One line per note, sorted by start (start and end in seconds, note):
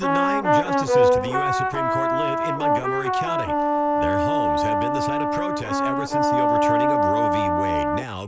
0.01 0.43 C#4
0.43 0.65 D4
0.66 0.87 C#4
0.87 1.30 B3
1.32 1.74 F#4
1.74 2.59 E4
2.59 2.81 D4
2.83 3.05 G4
3.05 3.25 F#4
3.25 3.46 E4
3.46 5.63 D4
5.68 6.10 C#4
6.10 8.04 D4